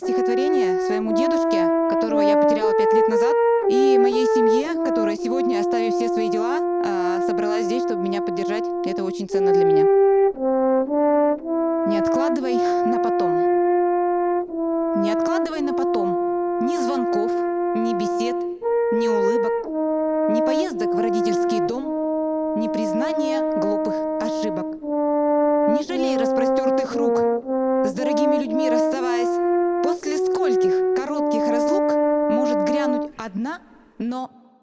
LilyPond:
\new Staff \with { instrumentName = "horn" } { \time 4/4 \tempo 4 = 58 fis'4 e'4 d'8 a'8 ais'8 g'8 | a'8 e'8 f'2.~ | f'4 g'4 c'8 d'8 e'4 | f'2 e'4 f'4~ |
f'2 ais'4 dis'4 | f'4 dis'2. | d'4 c'4 ais8 c'8 d'8 dis'8 | f'4 fis'4 d'2 | }